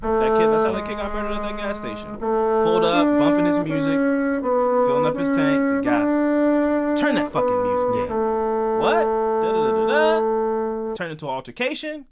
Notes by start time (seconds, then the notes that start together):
0.02 A3
0.71 G#3
2.20 A3
2.91 D4
3.69 C#4
4.42 B3
5.13 C#4
5.83 D4
7.33 B3
8.08 A3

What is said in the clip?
That kid. That's how that Fuck kid got murdered at that gas station. Pulled up, bumping his music, filling up his tank. The guy, turn that fucking music Yeah. down. What? Da da da da da. Turn into an altercation.